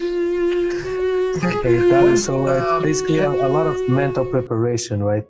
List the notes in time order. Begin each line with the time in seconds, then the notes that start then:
0.00 F4
0.83 F#4
1.41 G#4
1.65 F4
2.24 F#4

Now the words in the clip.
Hey, When, so uh, um, basically a, a lot of mental preparation, right?